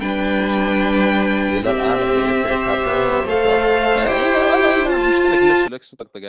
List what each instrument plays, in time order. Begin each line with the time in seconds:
0.00 cello G3, viola D4, violin B4 G5
1.61 cello C4, viola C4, violin G4 E5
2.46 viola G4, violin C5
2.84 cello B3
3.24 cello A3, viola A4, violin F5
4.07 cello E4, viola G4, violin G5
4.86 viola F4, cello F4, violin A5